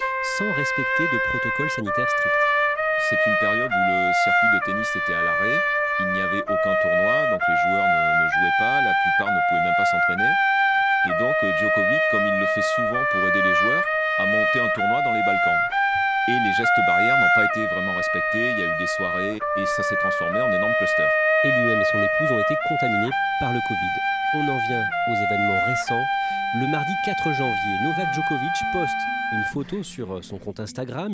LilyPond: \new Staff \with { instrumentName = "trumpet" } { \time 4/4 \tempo 4 = 65 c''2 d''4 dis''4 | f''4 d''2 dis''4 | f''4 g''4 f''4 g''4 | dis''2 d''4 dis''4 |
f''4 g''4 f''4 dis''4~ | dis''4 d''4 dis''2~ | dis''8 f''8 g''2 f''4 | g''1 | }